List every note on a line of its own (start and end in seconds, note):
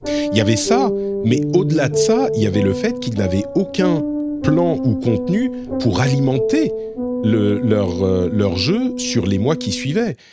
0.04 0.65 D4
0.65 1.27 G3
1.27 1.90 D3
1.90 2.52 A3
2.52 3.15 B3
3.16 3.78 C#4
3.78 4.41 D4
4.42 5.04 C4
5.04 5.67 B3
5.70 6.01 C4
6.01 6.33 B3
6.33 6.96 A3
6.96 10.09 B3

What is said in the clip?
Il y avait ça, mais au-delà de ça, il y avait le fait qu'il n'avait aucun plan ou contenu pour alimenter leur, euh, leur jeu sur les mois qui suivaient.